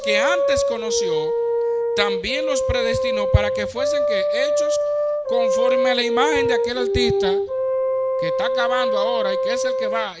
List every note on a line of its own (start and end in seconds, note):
0.00 0.74 C#5
0.74 2.24 A#4
2.26 3.75 C5
3.75 5.25 D5
5.25 5.96 C5
5.96 6.71 A#4
6.74 7.47 G4
7.47 10.10 C5